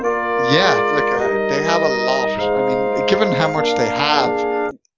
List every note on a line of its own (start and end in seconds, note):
0.00 0.59 A#3
0.00 1.20 F4
0.00 2.37 A#4
0.00 1.19 D5
0.59 1.18 G#3
1.18 2.35 G3
1.18 3.54 D#4
1.18 2.37 D#5
2.36 3.54 G#3
2.36 3.55 C5
2.36 4.71 F5
3.54 4.71 A#3
3.54 4.71 D4
3.54 4.13 A#4
4.13 4.71 G#4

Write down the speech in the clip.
Yeah, like uh, they have a lot. I mean, given how much they have,